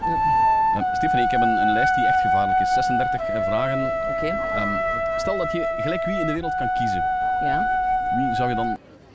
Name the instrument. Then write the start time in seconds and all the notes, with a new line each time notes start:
flute
0.00 A5
0.78 F#5
3.18 E5
6.40 F#5